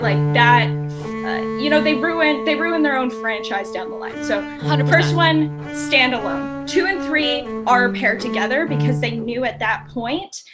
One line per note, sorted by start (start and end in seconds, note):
0.00 1.03 D3
1.04 4.11 A3
4.12 4.61 D4
4.61 5.64 D3
5.64 6.16 D4
6.17 6.67 C#4
6.67 6.92 D4
6.92 7.18 C#4
7.20 7.44 B3
7.44 7.67 A3
7.67 8.19 G3
8.21 8.68 A3
8.68 9.19 D3